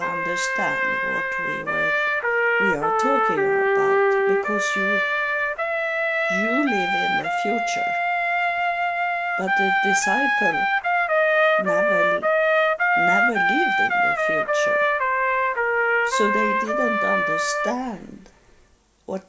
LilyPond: \new Staff \with { instrumentName = "trumpet" } { \time 4/4 \tempo 4 = 108 c''2. d''4 | ais'4 a'4 g'2 | d''2 e''2 | g''4 f''2.~ |
f''4 g''4 gis''4 g''8 f''8 | dis''4 d''4 dis''4 f''4 | g''4 f''8 dis''8 d''4 c''4 | ais'4 c''4 d''2 | }